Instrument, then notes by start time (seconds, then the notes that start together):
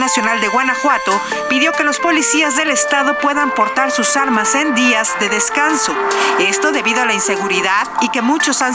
trumpet
0.00 C5
1.34 D5
1.98 C5
2.18 A#4
2.41 C5
2.66 D5
3.33 C5
3.75 D5
4.18 A4
4.61 D5
5.07 C5
5.26 A#4
5.49 A4
5.95 G4
6.82 A4
7.25 G4